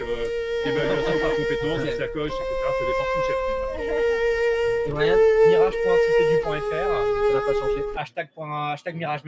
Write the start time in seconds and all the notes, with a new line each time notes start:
0.00 A#4
2.28 C5
3.78 A#4
4.95 A4
5.72 A#4
6.43 G#4